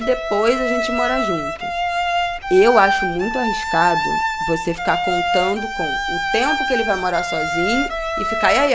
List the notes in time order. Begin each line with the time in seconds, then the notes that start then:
0.00 E5
1.60 F5
2.42 G5
3.19 A5
4.77 F5
5.55 G5
7.12 F5
7.89 E5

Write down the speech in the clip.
depois a gente mora junto. Eu acho muito arriscado você ficar contando com o tempo que ele vai morar sozinho e ficar, e aí,